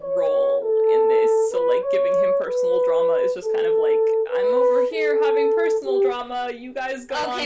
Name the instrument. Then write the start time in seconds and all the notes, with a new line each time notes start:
horn
0.00 C#5
0.61 A4
1.51 B4
1.82 C#5
2.45 B4
3.42 A4
4.28 B4
4.90 A4
5.84 G4